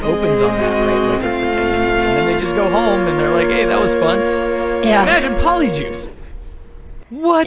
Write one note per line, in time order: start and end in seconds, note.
0.00 1.20 G#3
0.00 2.40 C4
0.00 0.60 G#4
0.00 1.21 D#5
0.60 1.20 F#4
1.21 2.41 A3
1.21 6.02 F4
1.21 2.41 F5
2.40 6.00 A#3
2.40 6.03 A#3
2.40 6.03 C#5